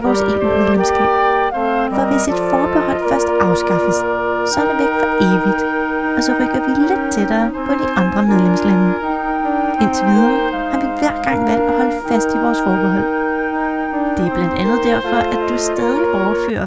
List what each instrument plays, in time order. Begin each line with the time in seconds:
0.00 bassoon G3, clarinet G4, oboe A#4, flute D5
0.40 bassoon A3, oboe C5
0.75 bassoon A#3, oboe D5, flute G5
1.50 bassoon A3, clarinet C4, oboe C5, flute F5
1.89 bassoon G3, oboe A#4, flute D#5
2.27 bassoon F3, clarinet F4, oboe A4, flute D5
2.67 flute D#5
3.00 bassoon A#3, oboe A#4, flute D5
3.79 bassoon A#2
4.49 bassoon D#3, clarinet D#4, flute G5
6.02 bassoon D#4
6.78 bassoon C#4
7.52 bassoon C4, oboe C5, flute G#5
8.27 bassoon D4, clarinet F4, oboe A#4
9.00 bassoon D#4, clarinet D#4, flute G5
9.43 bassoon D4
9.76 bassoon C4, oboe C5
10.13 bassoon A#3
10.51 bassoon G#3, flute F5
11.26 bassoon A#3, clarinet D4, oboe A#4
12.01 bassoon D#3, clarinet D#4, flute G5
13.50 bassoon D#4
13.91 bassoon D4
14.25 bassoon C4, oboe C5
14.62 bassoon A#3
15.02 bassoon A3, clarinet F4, flute F5
15.40 flute D#5
15.76 bassoon A#3, oboe A#4, flute C#5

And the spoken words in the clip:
vores EU-medlemskab. For hvis et forbehold først afskaffes, så er det væk for evigt, og så rykker vi lidt tættere på de andre medlemslande. Indtil videre har vi hver gang valgt at holde fast i vores forbehold. Det er blandt andet derfor, at du stadig overfører